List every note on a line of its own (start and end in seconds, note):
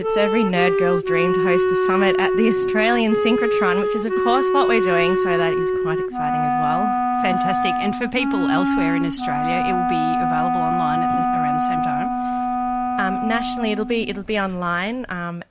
0.00 0.51 A4
0.53 1.02 G4
1.02 3.04 F#4
3.04 4.06 G#4
4.06 6.09 F#4
6.09 8.12 B3
8.13 9.15 C#4
9.15 14.24 B3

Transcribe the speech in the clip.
it's every nerd girl's dream to host a summit at the Australian Synchrotron, which is, of course, what we're doing. So that is quite exciting as well. Fantastic. And for people elsewhere in Australia, it will be available online at the, around the same time. Um, nationally, it'll be it'll be online, um,